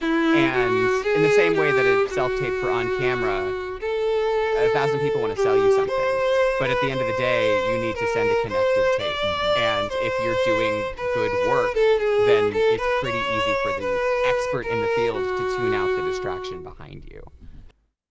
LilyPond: \new Staff \with { instrumentName = "violin" } { \time 4/4 \tempo 4 = 115 e'4 fis'4 gis'4 g'4 | fis'2.~ fis'16 a'8.~ | a'2~ a'16 g'4 c''8.~ | c''8. b'8 c''2 ais'8.~ |
ais'16 c''4 d''4.~ d''16 c''4~ | c''4 b'4. a'8 gis'4 | a'8 b'8 cis''4. b'4. | ais'4 fis'2. | }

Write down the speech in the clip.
and in the same way that a self tape for on camera, a thousand people want to sell you something. But at the end of the day, you need to send a connected tape. Mm-hmm. And if you're doing good work, then it's pretty easy for the expert in the field to tune out the distraction behind you. Mm-hmm.